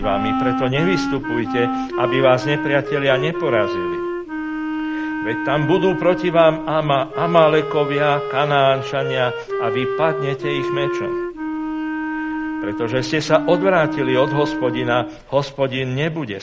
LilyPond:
\new Staff \with { instrumentName = "clarinet" } { \time 4/4 \tempo 4 = 127 c'4. cis'4 dis'8 c'4 | f'4 dis'4 gis'8 fis'8 f'4~ | f'4 dis'2.~ | dis'2. gis'4~ |
gis'2. ais'4 | g'2 f'2 | dis'1 | d'4 dis'2. | }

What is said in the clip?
vami, preto nevystupujte, aby vás nepriatelia neporazili. Veď tam budú proti vám Ama, Amalekovia, Kanánčania a vy padnete ich mečom. Pretože ste sa odvrátili od hospodina, hospodin nebude